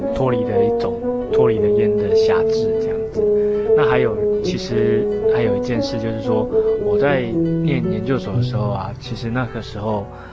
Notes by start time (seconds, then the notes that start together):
0.00 C#4
0.26 B3
0.51 A#3
1.01 B3
1.29 A3
1.55 G#3
2.07 A3
3.14 G#3
3.65 A3
4.15 G#3
4.44 F#3
4.70 G#3
5.21 A3
5.44 B3
5.74 C#4
6.24 B3
6.51 A3
6.79 G#3
7.07 F#3
7.31 E3
7.83 F#3
8.33 B2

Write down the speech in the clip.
脱离的一种脱离的烟的辖制这样子。那还有，其实还有一件事就是说。我在念研究所的时候啊，其实那个时候，